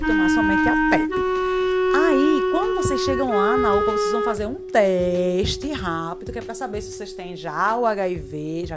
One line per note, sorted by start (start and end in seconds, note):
0.01 1.08 D#4
1.08 3.26 F#4
3.28 4.36 G#4
4.36 8.72 F#4